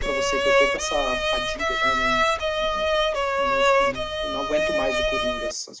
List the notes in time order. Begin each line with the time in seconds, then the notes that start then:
0.02 C#5
0.78 D#5
1.59 E5
2.39 D#5
3.14 C#5
3.94 D#5